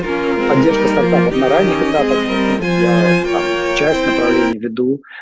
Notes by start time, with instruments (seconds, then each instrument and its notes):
0.00 cello A#3, viola C#4, violin F4 A#4
0.36 cello G#3, viola C4
0.66 cello G3, viola A#3, violin D#4
1.00 cello F3, violin F4
1.29 cello D#3, viola D#4, violin G4 D#5
1.64 viola C#4
1.95 cello G#3, viola C4, violin G#4
2.27 cello G3, violin A#4
2.58 cello F3, viola F4, violin C5 G#5
3.23 cello A#3, violin C#5 G5
3.88 cello C4, viola E4, violin C5
4.23 violin A#4